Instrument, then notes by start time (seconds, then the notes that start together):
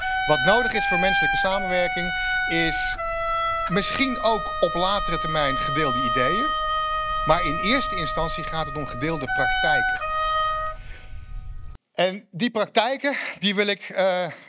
oboe
0.00 F#5
0.73 G5
1.50 F#5
2.97 E5
3.70 D#5
9.26 F#5
10.00 D#5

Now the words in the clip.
wat nodig is voor menselijke samenwerking, is Misschien ook op latere termijn gedeelde ideeën. Maar in eerste instantie gaat het om gedeelde praktijken. En die praktijken, die wil ik, uh,